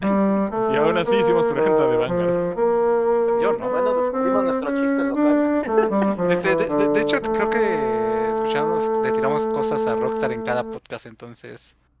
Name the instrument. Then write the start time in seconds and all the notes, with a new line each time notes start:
bassoon
0.01 G3
0.50 A3
1.05 A#3
1.54 D#3
2.07 F3
2.55 A#3
3.60 B3
4.12 C4
4.62 C#4
5.14 D4
5.66 A3
5.89 G3
6.16 F3
6.42 E3
6.67 D3
7.21 A3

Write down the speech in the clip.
Y aún así hicimos preventa de Vanguard. Yo no. Bueno, descubrimos nuestro chiste local. Este, de, de- de hecho, creo que escuchamos, le tiramos cosas a Rockstar en cada podcast, entonces.